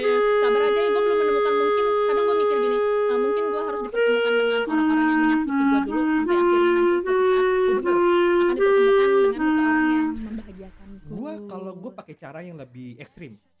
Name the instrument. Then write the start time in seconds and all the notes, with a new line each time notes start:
clarinet
0.00 G#4
3.92 A#4
4.67 D#4
5.45 C#4
5.88 D#4
6.25 F4
7.02 F#4
7.82 F4
8.56 G4
9.35 D#4